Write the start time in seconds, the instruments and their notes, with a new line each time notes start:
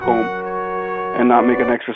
0.00 tuba F#3, trombone F#4, horn A#4, trumpet F#5
0.44 trumpet C#5
1.32 tuba B3, horn B4, trumpet D5
1.55 tuba C#4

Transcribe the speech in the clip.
home and not make an extra